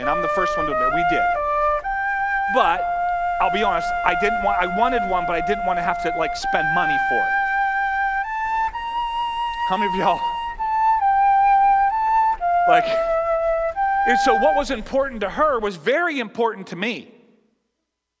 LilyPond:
\new Staff \with { instrumentName = "flute" } { \time 4/4 \tempo 4 = 131 d''4. dis''8 f''4 d''4 | g''2 f''2~ | f''1~ | f''2 g''2~ |
g''2 a''4 ais''4~ | ais''2. a''4 | g''2 a''4 f''4 | e''2 g''2 | }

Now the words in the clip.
And I'm the first one to admit we did. But I'll be honest, I didn't want, I wanted one, but I didn't want to have to like spend money for it. How many of y'all? Like, and so what was important to her was very important to me.